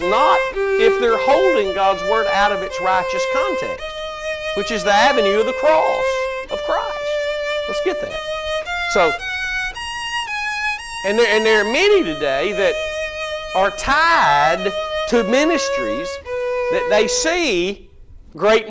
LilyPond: \new Staff \with { instrumentName = "violin" } { \time 4/4 \tempo 4 = 111 c''4 g'4 c''4 d''4~ | d''4 c''2 dis''4~ | dis''4 d''4 c''2 | d''2. dis''4 |
f''4 fis''4 ais''4 gis''4 | ais''2 dis''2~ | dis''2 e''4 dis''4 | cis''2 b'2 | }